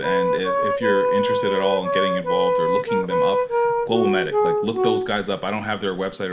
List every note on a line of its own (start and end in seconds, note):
0.00 0.41 B4
0.41 0.79 C#5
0.79 1.81 B4
1.81 2.22 C#5
2.24 2.85 B4
2.85 3.05 A#4
3.07 3.47 B4
3.47 3.88 A#4
3.88 4.28 F#4
4.28 4.69 G#4
4.70 5.11 F#4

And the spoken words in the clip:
and if, if you're interested at all in getting involved or looking them up, Global Medic, like look those guys up. I don't have their website